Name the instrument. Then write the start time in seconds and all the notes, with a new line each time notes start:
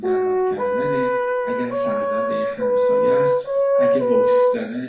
horn
0.03 F#4
0.57 B4
1.69 C#5
2.58 B4
3.44 C#5
3.99 B4